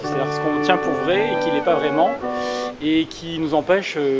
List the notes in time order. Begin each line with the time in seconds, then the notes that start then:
0.00 D3 F#4 A4 D5
0.53 D4
0.83 C4
1.09 B3 D4 B4 G5
1.62 A#3 C#4 C#5 F#5
2.04 E5
2.19 B3 F#4 B4 D5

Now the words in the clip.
c'est-à-dire ce qu'on tient pour vrai et qui n'est pas vraiment, et qui nous empêche